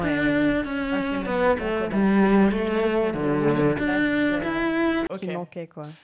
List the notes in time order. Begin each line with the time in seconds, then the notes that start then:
0.02 D4
0.64 C#4
1.25 B3
1.59 A3
1.92 G3
2.51 A3
3.13 D3
3.78 D4
4.42 E4